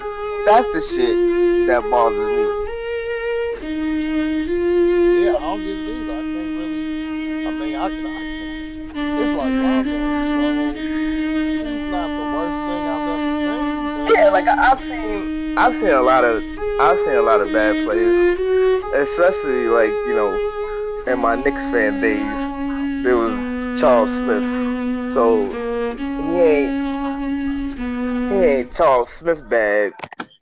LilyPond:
\new Staff \with { instrumentName = "viola" } { \time 4/4 \tempo 4 = 67 gis'4 f'4 gis'4 ais'4 | dis'4 f'4 dis'2~ | dis'2 d'8 c'8 d'4 | dis'4 d'2.~ |
d'8 dis'2 gis'4 dis'8 | f'8 fis'8 gis'2~ gis'8 cis'8~ | cis'2 b2~ | b8 ais8 cis'2 b4 | }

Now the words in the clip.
that's the shit that bothers me. Yeah, I don't get it either. I can't really I mean I, I it's like Lonzo is so he's not the worst thing I've ever seen. But yeah, like I've seen, I've seen a lot of, I've seen a lot of bad plays, especially like you know, in my Knicks fan days, there was Charles Smith, so he ain't, he ain't Charles Smith bad,